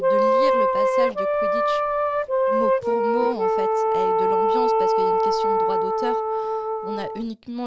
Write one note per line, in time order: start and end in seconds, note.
0.00 1.11 C5
1.14 2.25 D5
2.27 2.80 C5
2.80 3.34 A#4
3.34 7.23 A4